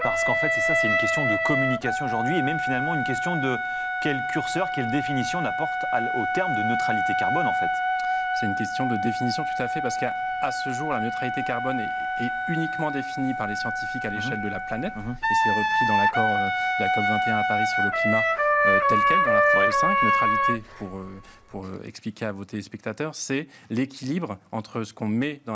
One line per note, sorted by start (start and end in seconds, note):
0.00 1.79 E5
1.82 15.22 F#5
15.22 16.11 A5
16.13 17.92 F#5
17.92 18.37 E5
18.37 18.81 D5
18.81 19.26 C#5
19.26 19.71 D5
19.71 20.60 C#5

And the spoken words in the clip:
Parce qu'en fait, c'est ça, c'est une question de communication aujourd'hui, et même finalement une question de quel curseur, quelle définition on apporte au terme de neutralité carbone, en fait. C'est une question de définition tout à fait, parce qu'à ce jour, la neutralité carbone est, uniquement définie par les scientifiques à l'échelle mhm. de la planète, mhm. et c'est repris dans l'accord euh, de la COP21 à Paris sur le climat euh, tel quel, dans l'article 5. Neutralité, pour, euh, pour expliquer à vos téléspectateurs, c'est l'équilibre entre ce qu'on met dans